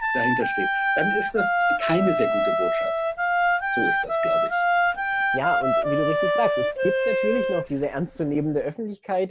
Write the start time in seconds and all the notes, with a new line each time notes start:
0.00 A5
0.41 G5
1.35 F5
1.79 E5
3.16 F5
3.60 G5
4.07 E5
4.49 F5
4.95 G5
5.40 F5
5.62 E5
5.83 D5
6.75 C5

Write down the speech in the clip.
dahinter steht, dann ist das keine sehr gute Botschaft. So ist das, glaube ich. Ja, und wie du richtig sagst, es gibt natürlich noch diese ernstzunehmende Öffentlichkeit,